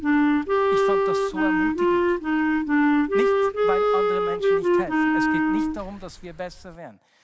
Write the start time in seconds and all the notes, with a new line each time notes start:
0.00 D4
0.46 G4
1.32 D#4
1.74 F4
2.20 D#4
2.64 D4
3.08 G4
3.53 G#4
4.40 G4
4.61 F4
4.87 D#4